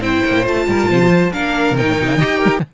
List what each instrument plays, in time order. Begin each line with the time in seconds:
0.00 cello C4, viola E4, violin C5 G5
0.25 cello A#3
0.43 cello A3, viola F4, violin A5
0.66 cello G3, violin A#4
0.89 cello F3, violin C5
1.32 cello A#3, viola D4, violin A#4 F5
1.73 cello D#3, viola D#4, violin G5
2.15 cello D#4, viola G4, violin D#5
2.38 violin A#4